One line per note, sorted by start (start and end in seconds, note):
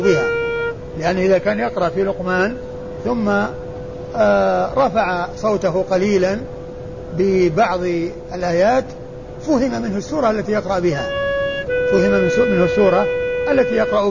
0.00 0.73 A#4
0.73 10.86 B4
10.90 11.67 C#5
11.67 13.99 B4